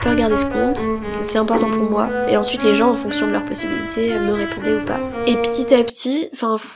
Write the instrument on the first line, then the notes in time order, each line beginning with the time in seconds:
double bass
0.03 D4
0.28 C#4
0.50 B3
0.78 A3
1.02 G#3
1.56 A3
2.05 B3
2.56 C#4
3.07 D4
3.58 E4
4.08 F4
4.34 E4
4.61 D4
4.89 C4
5.11 A#3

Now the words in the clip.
peux regarder ce compte, c'est important pour moi. Et ensuite, les gens, en fonction de leurs possibilités, me répondaient ou pas. Et petit à petit, enfin,